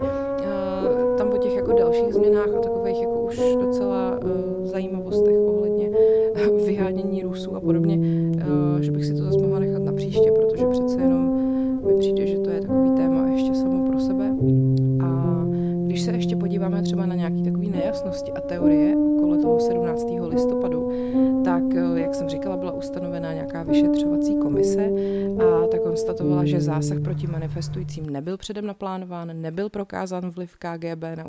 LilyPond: \new Staff \with { instrumentName = "tuba" } { \time 4/4 \tempo 4 = 71 cis'4 b4 ais8 gis8 ais4 | b4 fis4 gis4 a8 gis8 | fis4 e4 d4 g4 | a8 b8 c'4 g4 c'4~ |
c'4 c4 f2~ | f4 cis'4 d'4 ais4 | b4 c'4 cis'2 | d'4 g4 a4 d4 | }